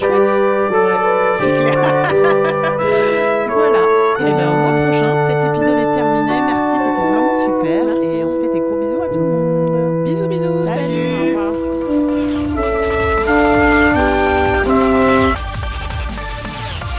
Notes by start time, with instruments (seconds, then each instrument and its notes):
0.00 tuba G3, trombone G4, horn B4, trumpet D5
0.68 tuba F#3, horn A4, trombone A4
1.03 horn B4
1.38 tuba D3, trombone G4, horn C5
1.75 trombone F#4
2.07 tuba G3, trombone G4, horn B4
2.78 tuba G#3, trombone E4, trumpet E5
3.48 tuba A3, horn A4, trumpet C#5
4.15 tuba D3, trombone D4, trumpet F#5
5.57 tuba D4, trumpet A5
6.27 trombone F#4, horn D5
6.78 horn C5
6.94 tuba D#4, horn B4
7.50 trumpet G#5
7.64 tuba E4, trombone E4
9.10 tuba E3
11.17 tuba E4
11.86 tuba D4
12.54 tuba C#4, horn A4, trumpet E5
13.25 tuba D4, trombone D4, trumpet F5
13.94 tuba B3, horn G4, trumpet G5
14.65 tuba C4, trombone C4, trumpet E5